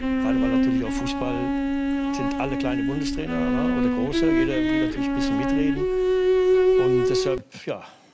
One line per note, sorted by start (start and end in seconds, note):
0.00 0.82 C4
0.84 3.26 C#4
3.26 4.08 B3
4.12 4.49 E4
4.49 4.91 D#4
4.95 5.76 C#4
5.76 7.38 F#4